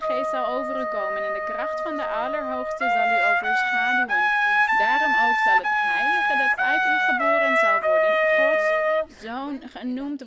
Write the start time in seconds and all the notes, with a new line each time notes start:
0.00 D#5
2.80 F5
3.43 F#5
4.08 G#5
4.67 A5
5.62 G#5
6.57 F#5
7.19 E5
7.82 D#5